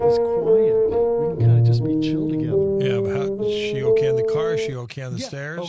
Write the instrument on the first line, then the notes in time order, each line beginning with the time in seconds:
tuba
0.00 A#3
0.45 A3
0.90 A#3
1.38 A#2
1.79 D#3
2.50 G3
3.37 G#3
3.82 A3